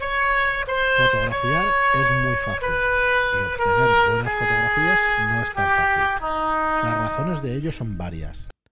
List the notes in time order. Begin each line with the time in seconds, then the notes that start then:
0.00 C#5
0.67 C5
1.30 C#5
2.61 B4
3.58 A#4
4.25 G#4
5.54 G4
6.20 D#4